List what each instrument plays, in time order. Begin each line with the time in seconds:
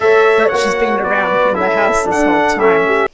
0.00 tuba A3, trombone A4, horn C#5, trumpet E5
0.48 tuba A#3, trombone F#4, trumpet F#5
1.03 tuba B3, horn B4, trumpet D5
1.53 tuba C#4, trombone E4, horn A4, trumpet E5
2.05 trombone D4, tuba D4
2.11 trumpet F#5
2.57 tuba A3, trombone C#4, trumpet E5
2.86 horn G4